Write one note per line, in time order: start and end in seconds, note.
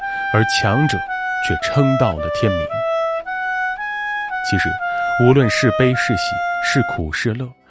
0.00 1.07 G5
1.07 1.60 F#5
1.60 2.14 E5
2.16 2.68 D5
2.68 3.22 E5
3.25 3.77 F#5
3.77 4.29 G#5
4.29 4.79 F#5
4.79 5.33 F5
5.39 5.92 D#5
5.92 6.99 F5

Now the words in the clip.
而强者却撑到了天明。其实，无论是悲是喜，是苦是乐。